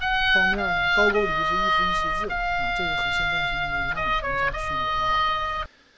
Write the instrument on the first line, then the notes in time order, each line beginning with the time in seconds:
oboe
0.00 F#5
0.57 F5
1.13 D#5
2.29 F5
3.95 D#5
4.22 C#5
4.53 D#5